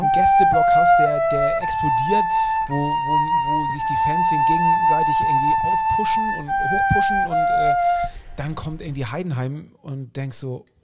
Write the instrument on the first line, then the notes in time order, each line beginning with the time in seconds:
flute
0.00 G5
0.53 F5
1.05 E5
1.60 A5
2.69 A#5
3.76 A5
6.46 G5
7.29 F5